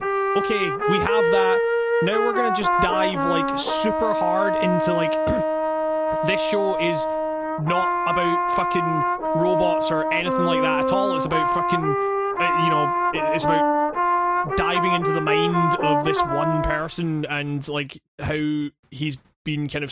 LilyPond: \new Staff \with { instrumentName = "trombone" } { \time 4/4 \tempo 4 = 114 g'4. gis'8 ais'2 | gis'8 fis'8 f'8 dis'8 cis'4 dis'4~ | dis'1~ | dis'2~ dis'8 f'4.~ |
f'4. dis'2 c'8~ | c'4. f'4 g'4 f'8~ | f'4 dis'8 d'4 f'4 g'8 | f'8 g'8 gis'8 f'8 d'8 g'16 f'16 e'4 | }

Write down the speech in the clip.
okay we have that now we're going to just dive like super hard into like this show is not about fucking robots or anything like that at all. It's about fucking, uh, you know, it's about diving into the mind of this one person and like how he's been kind of